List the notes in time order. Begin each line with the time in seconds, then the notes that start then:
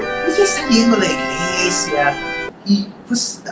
0.00 B3 G4 D5 G5
0.61 C4 C5 E5
1.55 D4
1.85 E4 G5
2.21 B4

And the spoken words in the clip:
él ya está yendo a la iglesia y pues